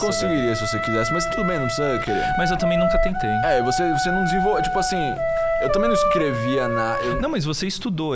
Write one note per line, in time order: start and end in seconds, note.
0.00 2.06 E5
2.06 2.58 F#5
2.59 3.10 E5
3.12 5.16 F#5
5.16 5.68 E5
5.68 6.18 D5
6.18 7.21 C#5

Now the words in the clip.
conseguiria se você quisesse, mas tudo bem, não precisa querer. Mas eu também nunca tentei. É, você, você não desenvolve. Tipo assim, eu também não escrevia na. eu- Não, mas você estudou.